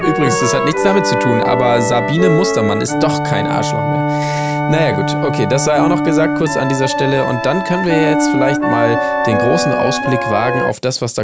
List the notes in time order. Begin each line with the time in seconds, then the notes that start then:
0.00 F#3 F#4 A#4 C#5
0.38 E4
0.71 G3 D4 B4
1.44 E5
2.15 A3 C#4 A4
2.86 D3 D4 F#5
5.74 D4
6.44 C#4 E4 A5
6.80 D4
7.15 E4
7.86 D4 F#5
8.60 F#4 D5 A5
8.92 C#4
9.29 B3 G#5
9.99 C#4 F4 C#5
10.39 B4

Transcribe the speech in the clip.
Übrigens, das hat nichts damit zu tun, aber Sabine Mustermann ist doch kein Arschloch mehr. Naja, gut. Okay, das sei auch noch gesagt kurz an dieser Stelle. Und dann können wir jetzt vielleicht mal den großen Ausblick wagen auf das, was da